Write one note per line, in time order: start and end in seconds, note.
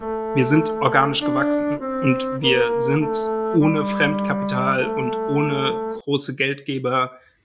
0.00 1.17 A3
1.19 1.79 D4
1.79 2.39 C4
2.42 2.99 A#3
2.99 3.59 A3
3.59 4.77 G3
4.77 5.97 A3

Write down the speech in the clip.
Wir sind organisch gewachsen und wir sind ohne Fremdkapital und ohne große Geldgeber